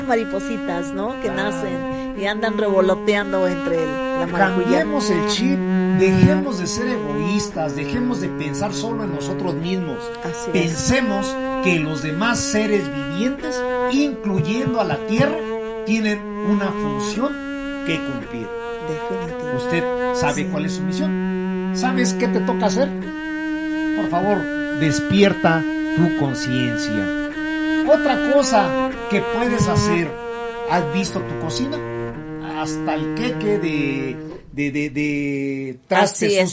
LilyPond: \new Staff \with { instrumentName = "cello" } { \time 4/4 \tempo 4 = 56 cis'4 c'4 gis4 cis'8 c'8 | ais8 gis8 fis4 gis4 cis4~ | cis4 ais4 c'4 cis'4~ | cis'8 b8 a2 gis4 |
cis'4 ais4 b4 fis4~ | fis4. dis'4 d'4 dis'8~ | dis'8 d'4 dis'8 d'8 c'8 ais8 gis8 | ais4 ais,4 dis2 | }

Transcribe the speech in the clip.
maripositas, ¿no? Que nacen y andan revoloteando entre el, la maracuyá. Cambiemos el chip, dejemos de ser egoístas, dejemos de pensar solo en nosotros mismos. Así es. Pensemos que los demás seres vivientes, incluyendo a la Tierra, tienen una función que cumplir. Definitivo. ¿Usted sabe Sí. cuál es su misión? ¿Sabes qué te toca hacer? Por favor, despierta tu conciencia. Otra cosa que puedes hacer, ¿has visto tu cocina? Hasta el queque de, de, de, de trastes Así es.